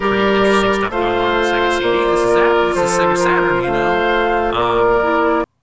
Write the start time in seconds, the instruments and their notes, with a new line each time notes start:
0.00 bassoon G3, clarinet G4, oboe A#4, flute D5
0.89 bassoon A3, clarinet F4, oboe C5, flute F5
1.82 bassoon A#3, flute D5
2.29 oboe A#4
2.74 bassoon F3, oboe A4, flute C5
3.18 oboe A#4
3.61 bassoon A3, oboe C5, flute F5
4.55 bassoon A#3, oboe A#4, flute D5
5.01 clarinet E4